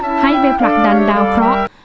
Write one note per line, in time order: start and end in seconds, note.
0.00 0.55 C#4
0.00 0.60 E4
0.00 0.57 E5
0.00 0.29 A5
0.32 0.58 G5
0.58 1.13 D4
0.58 0.87 A4
0.58 0.88 D5
0.58 0.99 F5
0.87 1.14 G4
0.87 1.15 C#5
0.99 1.12 E5
1.12 1.67 G3
1.12 1.40 A4
1.12 1.41 D5
1.12 1.40 F5
1.40 1.67 A#4
1.40 1.67 E5
1.40 1.67 G5